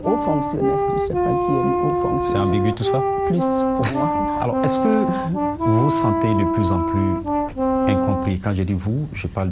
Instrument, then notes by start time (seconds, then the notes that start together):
saxophone
0.00 D4
0.56 G4
1.08 F4
2.79 G4
3.33 C4
3.90 D4
4.46 C4
5.30 D4
5.56 E4
7.22 D4
7.53 C4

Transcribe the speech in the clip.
hauts fonctionnaires. Je ne sais pas qui est le haut fonctionnaire. C'est ambigu tout ça? Plus pour moi. Alors, est-ce que vous vous sentez de plus en plus incompris? Quand je dis vous, je parle